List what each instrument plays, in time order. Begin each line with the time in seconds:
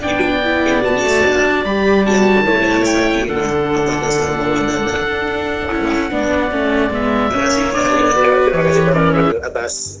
0.00 cello B3, viola D4, clarinet D5, oboe G5
0.43 viola E4
0.84 viola F#4, oboe A5
1.03 cello A3
1.26 cello D4
1.64 cello G3, viola G4, oboe B5
2.05 viola F#4, oboe A5
2.44 cello A3, viola E4, clarinet C#5
2.85 oboe G5
3.26 cello D3, viola D4, clarinet A4, oboe F#5
4.88 cello D4
5.69 cello C#4, viola E4
6.10 cello B3, viola D4, clarinet D5
6.51 cello A3, viola C#4
6.90 cello G#3, viola B3, oboe E5
7.32 cello A#3, viola C#4, clarinet C#5
7.73 cello B3, viola D4, oboe D5
8.14 viola F#4, clarinet B4
8.51 cello E3, viola G4, oboe C#5
8.93 viola C#4, clarinet A#4, oboe D5
9.12 clarinet G#4, oboe E5